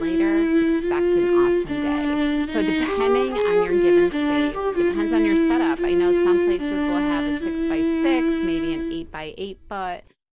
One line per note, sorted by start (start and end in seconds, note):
0.00 0.82 E4
0.82 1.64 F4
1.68 2.48 D4
2.48 2.87 D#4
2.87 3.28 G4
3.31 3.69 G#4
3.69 4.10 F4
4.11 4.52 D4
4.54 4.74 G4
4.74 4.94 F4
4.94 5.76 E4
5.78 6.59 F4
6.59 7.40 D4
7.40 9.04 E4